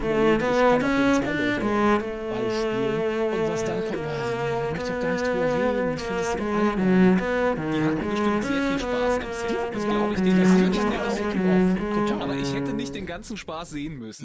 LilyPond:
\new Staff \with { instrumentName = "cello" } { \time 4/4 \tempo 4 = 148 a4 b4 cis'4 d'4 | gis4 a2.~ | a4.~ a16 ais2 b16~ | b2~ b8. ais4 gis16~ |
gis8. fis4 b4 dis4 gis16~ | gis8. cis'4 b4 ais4~ ais16 | gis4 fis4. gis8 ais8 gis8 | fis4 gis4 cis2 | }